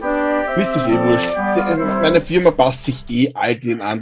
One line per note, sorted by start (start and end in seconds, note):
0.00 0.44 B3
0.00 0.45 D4
0.00 0.87 G4
0.00 0.47 D5
0.46 0.89 C4
0.46 1.33 C4
0.46 0.90 E5
0.87 1.33 F3
0.87 1.32 A4
0.87 1.75 D5
1.33 1.77 G3
1.33 1.77 B3
1.33 1.56 G4
1.57 1.77 F4
1.75 2.21 C3
1.75 2.22 G3
1.75 2.22 E4
1.75 2.19 C5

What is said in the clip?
mir ist das eh wurscht. Äh, meine Firma passt sich eh all dem an.